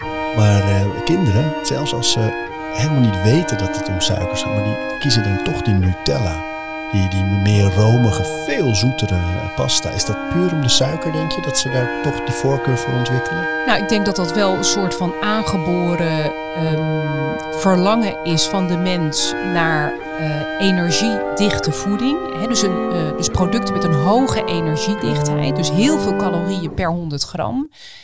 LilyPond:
<<
  \new Staff \with { instrumentName = "oboe" } { \time 4/4 \tempo 4 = 72 g''4 ais''4. gis''8 g''4~ | g''4 gis''2 g''4~ | g''1~ | g''4 gis''2 g''4~ |
g''4 f''4 g''2~ | g''2. gis''4 | g''4. f''8 dis''2 | d''4 c''2 b'4 | }
  \new Staff \with { instrumentName = "saxophone" } { \time 4/4 ais'1~ | ais'4 c''4 ais'2~ | ais'1~ | ais'4 c''4 ais'2~ |
ais'1~ | ais'1~ | ais'4 g'2 fis'4 | g'4 a'4. fis'8 g'4 | }
  \new Staff \with { instrumentName = "horn" } { \time 4/4 dis'4 f'8 dis'8 f'4 dis'4~ | dis'2 f'4 dis'4~ | dis'1~ | dis'2 f'2 |
dis'4 f'4 dis'2~ | dis'2. f'4 | dis'4 d'4 c'2 | b4 a4 d'2 | }
  \new Staff \with { instrumentName = "double bass" } { \time 4/4 dis'4 d'2 dis'4 | d'4 c'4 d'4 dis'4~ | dis'4 dis2 dis'4 | cis'4 c'4 d'4 dis'4~ |
dis'4 d'4 dis'2 | dis2 dis'4 d'4 | dis'4 b4 c'4 a4 | g4 fis4 d4 g4 | }
>>